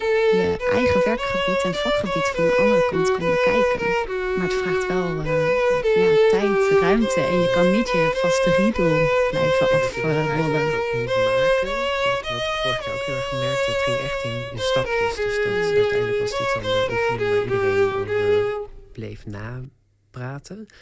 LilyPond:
\new Staff \with { instrumentName = "violin" } { \time 4/4 \tempo 4 = 103 a'4 b'4 cis''4 d''8 cis''8 | b'4 fis'8 b'4 ais'8 fis'4~ | fis'4 b'4 a'4 g'4 | c''4. b'8 c''4 b'4 |
c''4 ais'2 c''4 | cis''4 dis''4 cis''2~ | cis''4 c''8 ais'8 gis'2 | cis''8 c''8 ais'8 gis'8 g'4 gis'4 | }